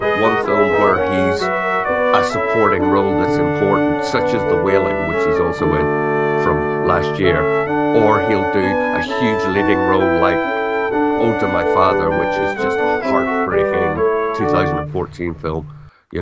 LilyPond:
<<
  \new Staff \with { instrumentName = "trumpet" } { \time 4/4 \tempo 4 = 129 dis''4 e''4 fis''4 e''4 | d''4 e''4 fis''2~ | fis''2 e''4. d''8~ | d''2.~ d''8 e''8~ |
e''8 fis''2 gis''4 a''8~ | a''4. g''2 fis''8~ | fis''2 g''4 fis''4 | e''4 d''4 cis''4 d''4 | }
  \new Staff \with { instrumentName = "horn" } { \time 4/4 b'8 ais'8 gis'4 cis''4 b'8 ais'8 | b'4 a'2.~ | a'4 b'2 a'4 | fis'2.~ fis'8 a'8~ |
a'2~ a'8 b'4 a'8~ | a'8 b'2 a'4.~ | a'8 b'2~ b'8 a'4 | g'8 a'8 b'4 a'2 | }
  \new Staff \with { instrumentName = "trombone" } { \time 4/4 gis'8 fis'8 e'8 dis'8 cis'4 fis'4~ | fis'4 e'4 d'2~ | d'2. cis'4 | a2.~ a8 cis'8~ |
cis'8 d'2. e'8~ | e'8 fis'4 e'2 d'8~ | d'2. c'8 d'8 | e'8 fis'8 g'8 fis'8 e'4 fis'4 | }
  \new Staff \with { instrumentName = "tuba" } { \time 4/4 gis4 cis'8 b8 ais8 gis8 fis4 | b4 cis'4 d'4 d4 | d'8 cis'8 b8 a8 g4 a4 | d2.~ d8 a8~ |
a8 d'4 cis'4 b4 cis'8~ | cis'8 dis'4 e'4 cis'4 d'8 | cis'8 b8 a8 g8 fis8 g8 a8 b8 | c'4 g4 a4 d4 | }
>>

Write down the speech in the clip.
one film where he's a supporting role that's important, such as The Wailing, which he's also in from last year, or he'll do a huge leading role like Ode to My Father, which is just a heartbreaking 2014 film. You